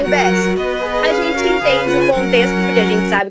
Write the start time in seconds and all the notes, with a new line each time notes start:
0.00 F#4 A#4 F#5
0.06 F#3
0.55 B3 B4 D#5
0.80 G#4
1.07 C#4 F5
1.34 F#4 A#4
1.60 C#3 G#4 B4
1.85 F4 F#5
2.00 G#5
2.12 F#3 C#4 A#4 F#5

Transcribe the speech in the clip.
RBS. A gente entende o contexto, porque a gente sabe